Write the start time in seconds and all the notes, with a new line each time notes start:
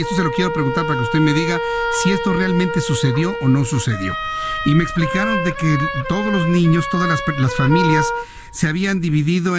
0.00 A#4
3.90 D#5
4.99 C5
5.54 C#5
6.04 C5
6.63 C#5
7.46 B4
7.69 A#4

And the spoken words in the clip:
esto se lo quiero preguntar para que usted me diga si esto realmente sucedió o no sucedió. Y me explicaron de que todos los niños, todas las, familias se habían dividido